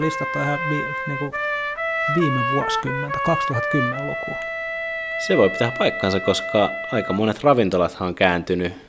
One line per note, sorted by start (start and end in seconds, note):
0.00 1.31 C5
1.32 1.76 D5
1.76 2.19 E5
2.19 2.61 C#5
2.61 2.82 A4
2.85 3.07 B4
3.08 3.52 C#5
3.52 3.93 D5
3.93 7.21 E5